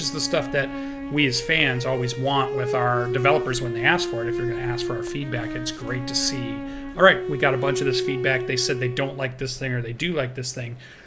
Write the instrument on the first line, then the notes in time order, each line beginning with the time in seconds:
viola
0.00 C#4
1.17 A#4
2.31 G#4
2.90 F#4
3.48 F4
5.20 D#4
5.80 C#4
6.94 F#4